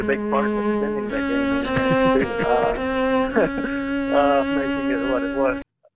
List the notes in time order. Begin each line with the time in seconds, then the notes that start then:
0.01 G#3
1.10 C#4
1.64 C4
2.20 A#3
2.75 C4
3.30 C#4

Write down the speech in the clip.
a big part in extending that game in too, uh, uh, making it what it was.